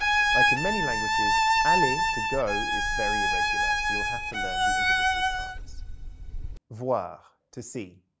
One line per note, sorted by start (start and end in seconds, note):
0.00 0.57 G#5
0.57 2.42 A5
2.47 4.32 G#5
4.33 5.57 F#5